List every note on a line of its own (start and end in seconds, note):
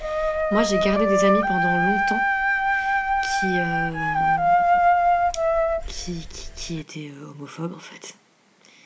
0.00 0.95 D#5
0.95 1.42 D5
1.42 3.92 G5
3.93 4.14 G#5
4.14 4.37 G5
4.37 5.32 F5
5.34 5.82 E5